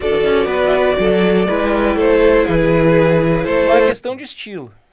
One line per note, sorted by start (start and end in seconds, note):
0.00 0.24 D4
0.00 1.46 F#4
0.00 0.46 A4
0.00 1.98 D5
0.24 0.45 C#4
0.45 0.94 B3
0.45 0.95 B4
0.98 1.48 F#3
0.98 1.47 A4
1.47 1.95 G#3
1.47 3.92 E4
1.47 1.96 B4
1.95 2.45 A3
1.95 2.45 A4
1.95 2.48 C5
2.45 3.45 E3
2.45 3.44 G#4
2.45 3.44 B4
3.44 3.92 A3
3.44 3.92 A4
3.44 3.92 C5